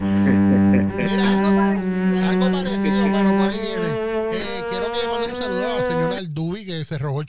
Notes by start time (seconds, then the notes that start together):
0.00 G2
0.89 G3
1.76 F#3
2.66 G3
3.52 A3
4.42 A#3
5.29 B3